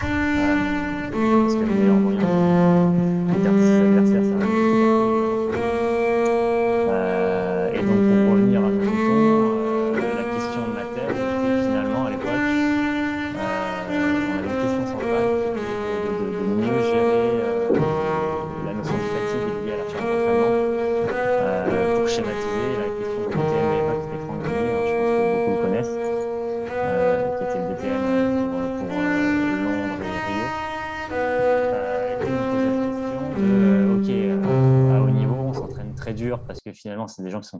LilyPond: \new Staff \with { instrumentName = "double bass" } { \time 4/4 \tempo 4 = 54 d'4 a8 g8 f4 g4 | a4 ais2 g4 | a4 ais4 c'4 d'4 | dis'8 d'8 c'8 ais8 gis4 ais4 |
dis4 gis4 ais4 b8 ais8 | gis4 dis4 ais2 | b4 c'4 d'4 dis'4 | b4 c'4 g4 c4 | }